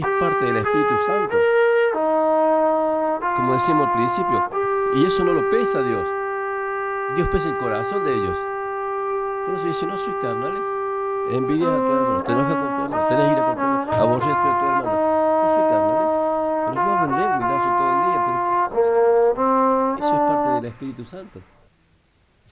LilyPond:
\new Staff \with { instrumentName = "trombone" } { \time 4/4 \tempo 4 = 93 g'4 gis'4 ais'4 dis'4~ | dis'4 f'2 g'4~ | g'1~ | g'1~ |
g'2 c'4 cis'4 | dis'4 cis'8 dis'8 f'4 dis'4~ | dis'2 f'8 fis'8 f'4~ | f'4 ais4 c'4 d'4 | }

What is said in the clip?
parte del Espíritu Santo. Como decíamos al principio. Y eso no lo pesa Dios. Dios pesa el corazón de ellos. Por eso dice, no soy carnales. Envidias a tu hermano, te enojas con tu hermano, tenés ira con tu hermano, aborreces a tu hermano. No soy carnales. Pero yo hablo en lengua y danzo todo el día, pero eso es parte del Espíritu Santo. El